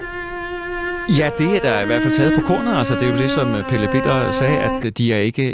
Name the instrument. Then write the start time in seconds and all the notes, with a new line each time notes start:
cello
0.00 F4
1.21 A#3
1.81 D#4
2.40 C#4
3.61 C4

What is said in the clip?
Ja, det er der i hvert fald taget på kornet. Altså, det er jo det, som øh, Pelle Bitter sagde, at øh, de er ikke